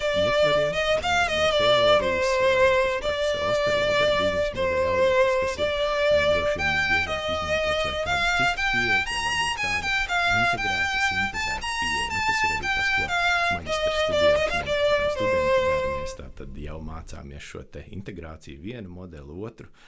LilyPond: \new Staff \with { instrumentName = "violin" } { \time 4/4 \tempo 4 = 119 d''4. dis''8 f''8 dis''8 d''4 | c''2 d''2~ | d''4 c''2 d''4~ | d''4 g''4 dis''2 |
f''4 g''4 ais''4 gis''8 g''8 | f''4 g''4. a''8 ais''4 | a''4 g''4 f''4 dis''4 | d''8 dis''16 f''16 d''4 c''2 | }